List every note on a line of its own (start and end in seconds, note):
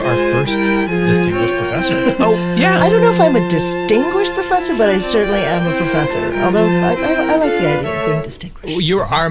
0.00 0.43 G#3
0.00 0.43 F4
0.00 0.43 C5
0.00 0.46 G#5
0.43 0.86 G3
0.43 0.89 E4
0.43 0.88 A#4
0.43 0.87 G5
0.86 1.30 F3
0.86 1.73 F4
0.86 1.31 G#4
0.86 1.29 G#5
1.29 1.52 C4
1.29 1.75 C#5
1.29 2.16 G5
1.53 1.75 A#3
1.73 2.17 C4
1.73 2.16 E4
1.73 4.79 C5
2.17 3.90 F3
2.17 5.65 F4
2.17 5.20 A5
3.90 4.55 F4
4.58 4.80 E4
4.79 5.02 D4
4.79 5.65 D5
5.02 5.23 C4
5.20 5.65 A#3
5.20 6.07 G5
5.65 5.85 C4
5.65 6.10 E4
5.65 6.30 C5
5.85 6.06 A#3
6.09 6.33 A3
6.09 6.96 F4
6.09 6.30 A5
6.30 6.54 G3
6.30 6.54 A#4
6.30 6.52 G5
6.53 6.94 F3
6.53 7.19 C5
6.53 6.95 A5
6.94 7.37 C4
6.94 7.40 E4
6.94 7.39 G5
7.19 7.40 A#4
7.42 7.85 D4
7.42 7.82 F4
7.42 7.63 A4
7.42 7.83 F5
7.63 7.84 B4
7.82 8.28 A3
7.82 8.26 A4
7.82 8.28 C#5
7.82 8.26 E5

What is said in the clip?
our first distinguished professor. Oh, yeah. I don't know if I'm a distinguished professor, but I certainly am a professor. Although I, I, I like the idea of being distinguished. You're our